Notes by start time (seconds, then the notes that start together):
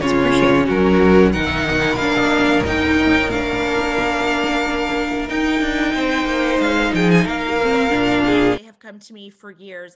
0.00 C#3 C#4 F4 C#5
0.65 F#3 F#4 A#4
1.31 D#3 D#4 A#4 F#5
1.95 A#3 D4 F5
2.65 D#4 G5
3.30 A#3 D4 F5
5.28 D#4 G5
5.60 D4
5.94 C4 C5
6.25 A#3
6.59 G#3 F5
6.93 F3 G#4 G5
7.10 G#5
7.24 A#3 A#4 F5
7.62 C4
7.89 A#2 D4
8.25 G#4